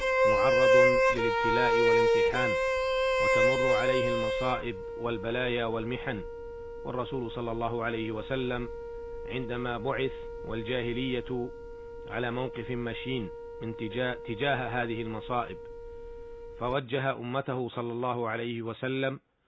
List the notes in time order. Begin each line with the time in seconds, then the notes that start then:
0.00 C5
1.16 A#4
2.34 C5
4.61 A#4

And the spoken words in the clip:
معرض للابتلاء والامتحان وتمر عليه المصائب والبلايا والمحن. والرسول صلى الله عليه وسلم عندما بعث والجاهلية على موقف مشين من تجاه, تجاه هذه المصائب فوجه أمته صلى الله عليه وسلم